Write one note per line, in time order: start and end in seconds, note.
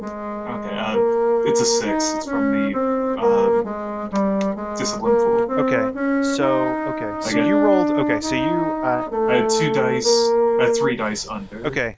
0.00 0.91 G#3
0.92 1.83 A#3
1.84 2.25 D#4
2.25 2.71 C#4
2.72 3.18 C4
3.20 3.63 A#3
3.63 4.09 G#3
4.11 4.55 G3
4.55 5.00 G#3
5.04 5.47 A#3
5.47 5.93 C4
5.94 6.38 C#4
6.38 7.29 D#4
7.30 8.21 D4
8.21 9.10 D#4
9.10 10.01 A3
10.03 10.94 A#3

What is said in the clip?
Okay, uh, it's a six. It's from the uh, discipline pool. Okay. So okay. So Okay. you rolled. Okay. So you. Uh, I had two dice. I had three dice under. okay.